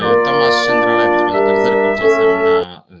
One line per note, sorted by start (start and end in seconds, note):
0.00 0.67 F4
0.00 0.65 A#4
0.00 1.30 D5
0.06 1.32 A#3
0.67 1.97 D4
0.67 1.32 F4
1.32 1.97 G3
1.32 1.97 A#4
1.32 2.63 E5
2.00 2.63 A3
2.00 2.63 C#4
2.00 2.63 A4